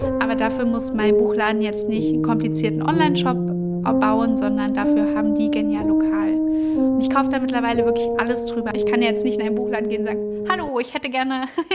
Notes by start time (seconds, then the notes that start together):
0.00 C4
0.97 G#3
1.94 D#3
2.90 F3
3.84 C4
4.81 D4
5.80 D#4
6.75 C4
7.74 A#3
8.70 G#3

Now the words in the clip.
aber dafür muss mein Buchladen jetzt nicht einen komplizierten Online-Shop bauen, sondern dafür haben die genial lokal. Und ich kaufe da mittlerweile wirklich alles drüber. Ich kann jetzt nicht in ein Buchladen gehen und sagen, hallo, ich hätte gerne